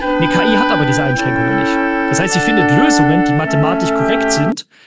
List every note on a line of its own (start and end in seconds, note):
0.00 1.16 B3
0.00 1.13 D4
0.00 1.13 B4
0.00 2.27 G5
1.13 2.27 C#4
1.13 2.26 E4
1.13 3.97 A4
2.26 3.39 D4
2.26 3.40 D4
2.26 3.42 F#5
3.43 4.52 A3
3.43 4.52 C#4
3.43 4.52 E5
3.97 4.52 G4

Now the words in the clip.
Eine KI hat aber diese Einschränkungen nicht. Das heißt, sie findet Lösungen, die mathematisch korrekt sind,